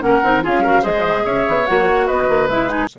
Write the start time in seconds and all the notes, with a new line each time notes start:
0.00 A#3 C#4 A#4 F#5
0.23 C4 D#4
0.42 C#4 F4 G#4 F5
0.63 F#4 A#4
0.81 G#3 G#4 C5 D#5
1.24 C#4 C#5 E5
1.48 B3
1.66 A#3 F#4 F#5
2.06 B3 B4 D#5
2.28 A#3
2.48 G#3 E4 E5
2.68 D#4 G#5